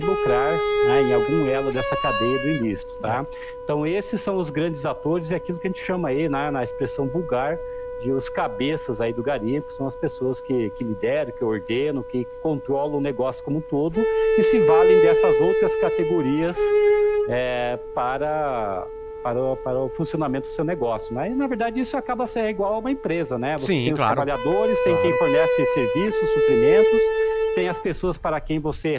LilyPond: \new Staff \with { instrumentName = "violin" } { \time 4/4 \tempo 4 = 69 gis'2 cis''4 b'4~ | b'1~ | b'1~ | b'1 |
a'2. gis'4 | a'1~ | a'1 | b'2 a'2 | }